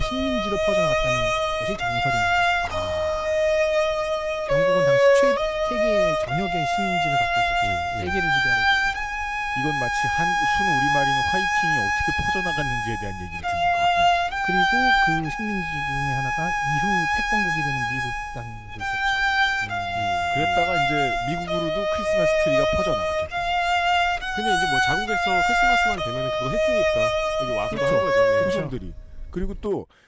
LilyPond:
\new Staff \with { instrumentName = "violin" } { \time 4/4 \tempo 4 = 67 dis''2 f''4 dis''4~ | dis''4 cis''4 dis''4 f''4~ | f''4 g''4 gis''2~ | gis''2. f''4 |
g''4 gis''2.~ | gis''4 g''4 f''2 | dis''2 f''4 fis''4 | f''4 dis''2 cis''4 | }